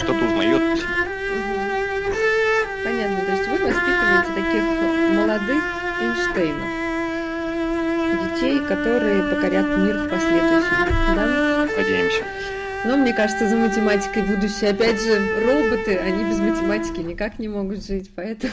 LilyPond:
\new Staff \with { instrumentName = "cello" } { \time 4/4 \tempo 4 = 113 e'4. f'8 g'2 | a'4 g'2 f'4 | e'2 f'2 | e'1 |
d'2. e'4 | f'8 e'8 d'4 a'4 g'4~ | g'1 | a'2 e'2 | }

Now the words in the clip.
что-то узнает для себя. Угу. Понятно. То есть вы воспитываете таких молодых Эйнштейнов, детей, которые покорят мир в последующем, да? Надеемся. Но мне кажется, за математикой будущее. Опять же, роботы, они без математики никак не могут жить, поэтому...